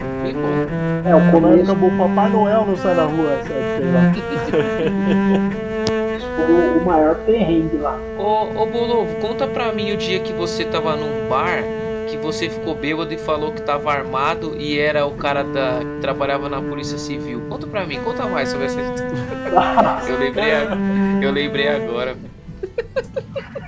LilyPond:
\new Staff \with { instrumentName = "cello" } { \time 4/4 \tempo 4 = 87 c8 d8 e8 f8 g2 | c'8 ais8 a8 f8 ais8 a8 g4 | a4 b4 a2~ | a1~ |
a1~ | a2 d2~ | d2 b2 | c'4 b8 a8 g4 a4 | }